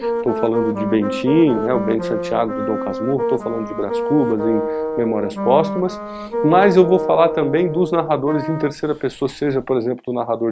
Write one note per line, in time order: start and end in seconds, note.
0.00 0.24 A#3
0.26 0.50 A3
0.51 0.73 A#3
0.73 0.97 G3
1.01 1.24 C4
1.24 1.45 A#3
1.45 1.70 A3
1.71 1.96 G3
1.97 2.45 F3
2.46 3.16 C4
3.16 3.38 A#3
3.38 3.87 G#3
3.87 4.36 A#3
4.36 5.33 D#3
5.34 5.83 G3
5.84 6.30 G#3
6.30 6.77 A#3
6.77 8.23 D#3
8.25 8.73 D#4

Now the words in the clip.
Estou falando de Bentinho, né, o Bento Santiago de Dom Casmurro, estou falando de Brás Cubas em Memórias Póstumas, mas eu vou falar também dos narradores em terceira pessoa, seja, por exemplo, do narrador